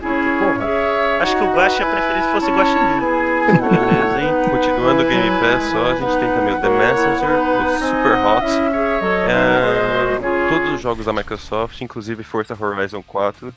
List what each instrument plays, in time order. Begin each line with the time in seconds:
0.00 bassoon C#4, clarinet E4, oboe G#4, flute C#5
0.59 clarinet G#4, oboe C#5, flute E5
1.21 bassoon D#4, clarinet F#4, flute F#5
1.53 oboe B4
1.80 bassoon E4, clarinet E4, flute G#5
2.40 bassoon C#4, oboe C#5, flute A5
2.98 bassoon B3, oboe G#4, flute G#5
3.59 bassoon A3, oboe C#5, flute F#5
4.19 bassoon B3, clarinet D#4, oboe B4
4.79 bassoon E3, clarinet E4, flute G#5
5.11 bassoon F#3
5.43 bassoon G#3
5.70 bassoon E3
5.99 bassoon B3, clarinet D#4, flute F#5
6.60 bassoon A#3, clarinet F#4, oboe C#5
6.93 clarinet E4
7.18 bassoon B3, clarinet D#4, oboe B4
7.79 bassoon C4, oboe D#5, flute G#5
8.11 flute F#5
8.40 bassoon C#4, clarinet E4, flute E5
8.72 clarinet G#4, oboe C#5
9.00 bassoon F#3, clarinet A4, flute D#5
9.30 clarinet D#4, oboe C5, flute E5
9.45 oboe A#4, flute F#5
9.60 bassoon G#3, clarinet G#4, oboe C5, flute D#5
9.90 clarinet F#4
10.17 bassoon C#3, clarinet F4, oboe G#4, flute C#5